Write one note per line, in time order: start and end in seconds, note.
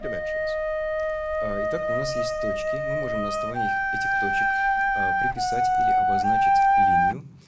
0.00 3.53 D#5
3.53 5.32 G5
5.34 6.22 F#5
6.22 7.12 G5